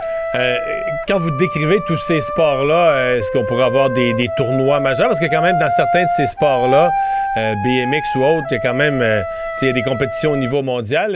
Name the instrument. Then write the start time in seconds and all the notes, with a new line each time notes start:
flute
0.00 E5
1.06 D5
3.18 C5
4.24 E5
5.26 F5
6.35 G5
7.40 G#5
8.44 E5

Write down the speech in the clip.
Euh, quand vous décrivez tous ces sports-là, euh, est-ce qu'on pourrait avoir des, tournois majeurs? Parce que quand même, dans certains de ces sports-là, euh, BMX ou autres, il y a quand même il y a des compétitions au niveau mondial.